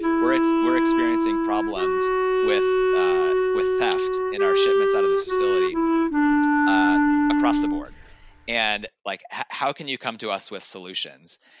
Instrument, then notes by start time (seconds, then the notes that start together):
clarinet
0.00 E4
1.75 F#4
4.36 G4
5.26 F#4
5.71 E4
6.09 D4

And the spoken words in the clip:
we're it's, we're experiencing problems with uh, with theft in our shipments out of this facility uh, across the board. And like h- how can you come to us with solutions?